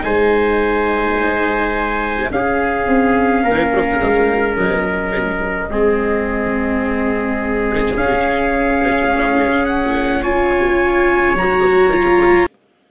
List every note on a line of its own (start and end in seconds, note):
0.00 2.30 G#3
0.00 2.26 D#4
0.00 2.31 C5
0.00 2.29 G#5
2.30 2.87 C#4
2.30 5.70 C#4
2.30 3.43 G#4
2.30 4.57 F5
2.87 3.43 C4
3.43 4.00 A#3
3.43 5.70 A#4
4.02 4.57 G#3
4.57 5.69 F#3
4.57 7.96 D#5
5.69 7.95 G#3
5.69 7.96 C4
5.69 10.21 G#4
7.96 11.34 C#4
7.96 10.22 C#4
7.96 9.65 F5
9.65 10.22 F#5
10.21 11.35 F4
10.21 12.47 C#5
10.21 11.36 G#5
11.34 12.47 F#3
11.34 11.92 F#4
11.34 12.47 A#5
11.92 12.47 F4